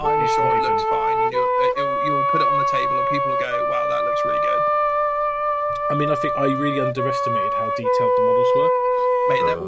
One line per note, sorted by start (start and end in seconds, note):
0.02 1.31 A4
1.31 1.73 B4
1.73 3.47 C#5
3.48 6.94 D5
6.94 7.81 C#5
7.82 9.56 B4